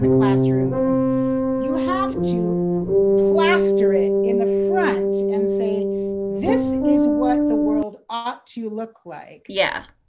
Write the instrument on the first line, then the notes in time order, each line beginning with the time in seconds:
tuba
0.00 C3
0.70 C4
2.15 F3
2.86 G3
6.45 C4
6.81 D4